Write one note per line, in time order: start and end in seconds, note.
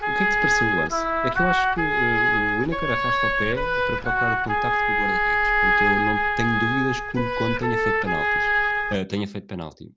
0.00 0.90 G#4
0.90 1.34 E4
1.34 1.76 F#4
1.76 2.65 G#4
2.71 3.55 C#5
3.55 4.00 B4
4.04 4.47 F#4
4.47 7.15 G#4
7.15 7.60 B4
7.61 8.05 A4
8.05 8.95 G#4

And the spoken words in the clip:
O que é que te pareceu o lance? É que eu acho que uh, o Lineker arrasta o pé para procurar o contacto com o guarda-redes. Portanto, eu não tenho dúvidas que o Necon tenha feito penaltis. Uh, tenha feito penalti.